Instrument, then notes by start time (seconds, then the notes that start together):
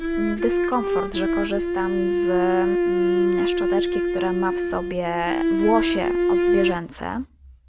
viola
0.00 E4
0.38 F4
0.73 G4
1.13 E4
1.50 F4
5.26 E4
6.01 F4